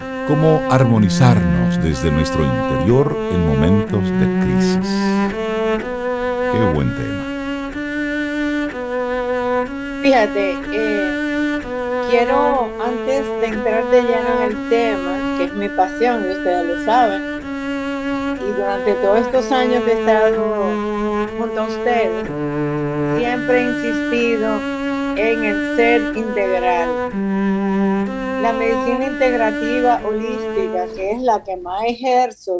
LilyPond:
\new Staff \with { instrumentName = "cello" } { \time 4/4 \tempo 4 = 62 c'4 f4 c'4 a4 | fis4 g8 a8 b4 cis'4 | d'4 b4 cis'4 d'4 | b4 a4 b4 cis'4 |
d'2 cis'4 b4 | a4 gis4 a4 d4 | d'4 cis'4 d'4 b4 | g4 c'4 d'4 a4 | }